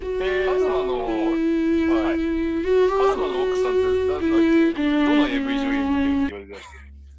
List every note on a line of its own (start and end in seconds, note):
0.02 1.07 F#4
1.07 2.64 E4
2.64 2.88 F#4
2.88 3.13 G4
3.13 4.19 F#4
4.20 4.73 E4
4.76 5.29 D4
5.29 6.29 C#4